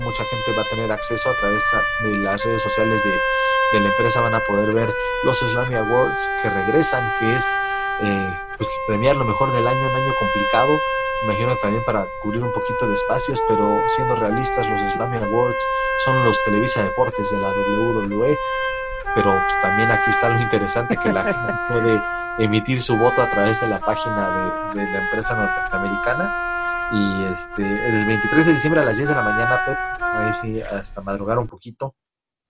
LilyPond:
\new Staff \with { instrumentName = "oboe" } { \time 4/4 \tempo 4 = 63 c''4 d''4. c''4.~ | c''4 b'4 g'2~ | g'4 c''2.~ | c''4 b'4 a'4 g'4 |
c''2 b'4 c''4 | g'2 f'2 | g'4 dis'4 gis'8 fis'8 f'4~ | f'4 gis'4. fis'4 f'8 | }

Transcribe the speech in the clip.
Mucha gente va a tener acceso a través de las redes sociales de, de la empresa, van a poder ver los Slammy Awards que regresan, que es eh, pues premiar lo mejor del año, un año complicado, imagino también para cubrir un poquito de espacios, pero siendo realistas, los Slammy Awards son los Televisa Deportes de la WWE, pero pues, también aquí está lo interesante que la gente puede emitir su voto a través de la página de, la empresa norteamericana. Y este, el 23 de diciembre a las 10 de la mañana, Pep, a ver si hasta madrugar un poquito